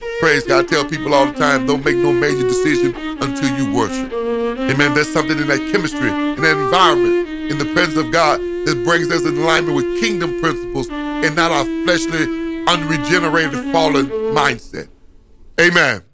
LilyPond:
\new Staff \with { instrumentName = "viola" } { \time 4/4 \tempo 4 = 132 ais'4 f'8 d'8 dis'8 d'8 c'4 | f'4 fis'4 f'8 dis'8 cis'4~ | cis'8 c'8 ais4 c'8 d'8 dis'4~ | dis'4 d'4 g'4 f'4 |
dis'2 f'2~ | f'1 | d'4 e'2. | d'4. cis'16 b16 cis'4 a4 | }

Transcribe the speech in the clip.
Praise God. I tell people all the time, don't make no major decision until you worship. Amen. There's something in that chemistry, in that environment, in the presence of God that brings us in alignment with kingdom principles and not our fleshly, unregenerated, fallen mindset. Amen.